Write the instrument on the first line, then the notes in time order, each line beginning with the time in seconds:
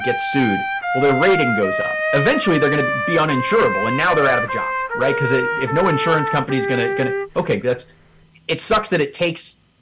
trumpet
0.00 G5
0.81 F5
1.62 D#5
2.42 D5
3.27 C5
4.06 D5
4.48 C5
4.89 A#4
5.65 A4
6.48 G4